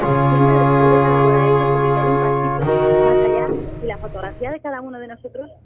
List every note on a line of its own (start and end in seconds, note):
0.00 2.62 C#3
0.00 2.62 F4
0.00 2.62 G#4
0.00 2.61 C#5
2.62 3.49 D#3
2.62 3.51 D#4
2.62 3.53 F#4
2.62 3.51 A#4